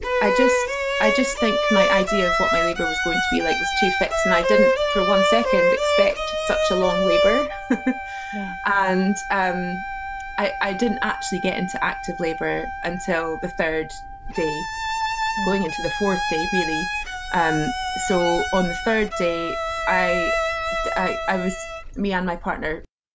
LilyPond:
\new Staff \with { instrumentName = "violin" } { \time 4/4 \tempo 4 = 88 b'4 cis''4 d''4 e''4 | fis''4 g''4 e''8 c''8 d''4 | c''8 d''8 dis''4 d''4 g''4~ | g''1~ |
g''1~ | g''4 a''2 gis''4~ | gis''4 fis''2. | e''1 | }